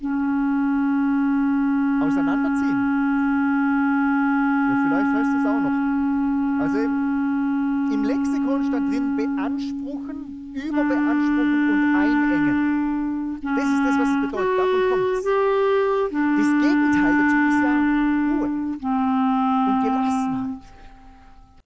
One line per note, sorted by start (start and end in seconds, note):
0.00 10.69 C#4
10.69 13.38 D4
13.42 14.32 C#4
14.33 15.22 F#4
15.22 16.10 G4
16.10 18.79 D4
18.79 20.58 C4